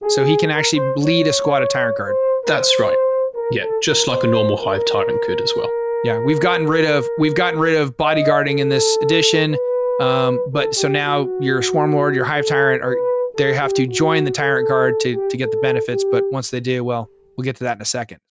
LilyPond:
\new Staff \with { instrumentName = "horn" } { \time 4/4 \tempo 4 = 117 gis'4 ais'8 c''8 cis''2 | c''8. ais'16 c''4. ais'8 a'8 ais'8 | c''4 ais'2.~ | ais'2.~ ais'8 dis''8~ |
dis''8 a'2 b'4.~ | b'8 a'8 g'8 fis'2~ fis'8 | a'4 b'4 a'8 g'8 fis'4 | a'4. g'8 a'4 g'4 | }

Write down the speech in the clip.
So he can actually lead a squad of Tyrant Guard. That's right. Yeah, just like a normal Hive Tyrant could as well. Yeah, we've gotten rid of we've gotten rid of bodyguarding in this edition. Um, but so now your Swarm Lord, your Hive Tyrant are they have to join the Tyrant Guard to to get the benefits, but once they do, well, we'll get to that in a second.